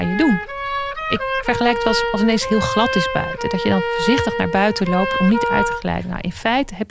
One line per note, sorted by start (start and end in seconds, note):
0.00 0.47 G#4
0.47 0.95 C#5
0.95 1.19 D#5
1.19 1.43 C5
1.44 2.40 A#4
2.40 3.37 C5
3.37 4.82 A#4
4.84 5.32 C5
5.32 5.81 A#4